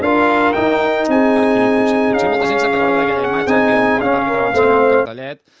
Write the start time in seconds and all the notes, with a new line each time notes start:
0.00 D4 F4 A#4 F5
0.52 D#4 G5
1.07 C4 G#4 G#5
2.12 C#4 F5
2.42 C#4
3.23 F#5
3.46 C4 D#4 G#5
3.99 C#4 F5
4.27 A#4
4.52 A3 C4 C5